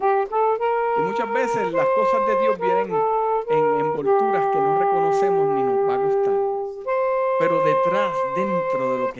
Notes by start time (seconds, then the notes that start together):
0.00 G4
0.29 A4
0.58 A#4
1.71 C5
2.58 A#4
2.87 A4
3.44 A#4
4.01 G4
6.85 C5